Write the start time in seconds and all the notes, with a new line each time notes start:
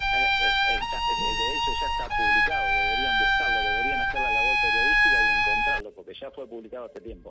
0.00 G5
0.81 A#5
2.09 G#5
2.50 G5
4.14 G#5